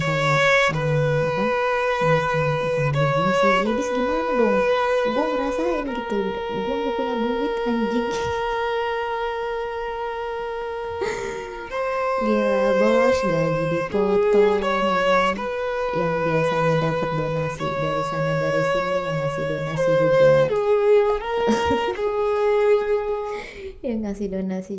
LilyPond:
\new Staff \with { instrumentName = "violin" } { \time 4/4 \tempo 4 = 82 cis''4 b'2. | cis''4 b'2. | ais'1~ | ais'1 |
c''2. gis'4 | cis''4 b'2. | cis''2. c''4 | gis'4 ais'4 gis'2 | }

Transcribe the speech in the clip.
kayak uh, apa pengamat-pengamat ekonomi gini sih. Ya bis gimana dong? Gue ngerasain gitu. Gue nggak punya duit anjing gila bos gaji dipotong ya kan? Yang biasanya dapat donasi dari sana dari sini yang ngasih donasi juga. Yang ngasih donasi